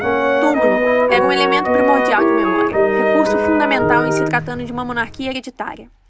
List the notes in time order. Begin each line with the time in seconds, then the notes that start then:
0.00 A#3 C#4 C#5 F#5
0.53 B3 D#4 B4 D#5
0.85 E4
1.08 F#3 F#4 C#5
1.35 A#4
1.62 B3 B4 D#5
2.15 E4 G4 A#4 C#5
2.42 G#4
2.70 G3 D#4 A#4 D#5
3.25 G#3 G#4 B4
3.78 D#3 A#4
4.05 G4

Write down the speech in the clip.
Túmulo era um elemento primordial de memória, recurso fundamental em se tratando de uma monarquia hereditária.